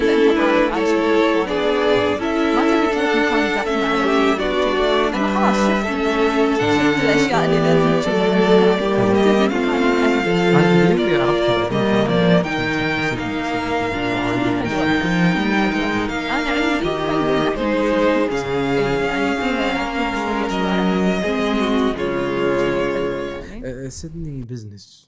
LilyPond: <<
  \new Staff \with { instrumentName = "violin" } { \time 4/4 \tempo 4 = 82 a'8 b'8 cis''4 d''4 e''4 | fis''4 e''4 d''4 e''4~ | e''4 fis''4 d''2~ | d''8 dis''8 f''2 d''4 |
dis''8 d''8 g''4 f''2 | g''2 f''4 dis''4 | c''4 f''2. | dis''2 cis''2 | }
  \new Staff \with { instrumentName = "violin" } { \time 4/4 e'4 a'4 gis'4 a'4~ | a'4. g'8 fis'4 b'4 | a'2 g'4 a'4 | g'4 f'4 a'4 ais'4~ |
ais'1~ | ais'1 | gis'2. ais'4~ | ais'4 gis'8 fis'8 f'2 | }
  \new Staff \with { instrumentName = "viola" } { \time 4/4 cis'8 d'8 e'4 d'4 e'4 | d'4 cis'4 d'2 | cis'4 d'8 cis'8 b4 a4 | ais4 c'4 f'2 |
ais4 dis'2 d'4 | dis'2~ dis'8 d'8 g'4 | dis'4 cis'2.~ | cis'4 c'4 gis2 | }
  \new Staff \with { instrumentName = "cello" } { \time 4/4 a2 b4 cis'4 | d'4 a4 b8 a8 g4 | a4 d4 e4 fis4 | g4 a4 f4 ais4 |
g8 f8 dis4 ais4 ais,4 | dis8 f8 g8 gis8 ais4 dis4 | gis4 cis4 cis'8 c'8 ais8 gis8 | fis4 gis4 cis2 | }
>>